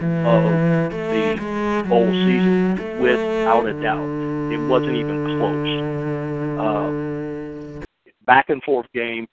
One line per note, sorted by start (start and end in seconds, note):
0.00 0.91 E3
0.91 1.37 A3
1.38 1.84 G#3
1.84 2.77 F#3
2.78 3.66 A3
3.66 7.81 D3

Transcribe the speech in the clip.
of the bowl season, without a doubt. It wasn't even close. Um, back and forth game.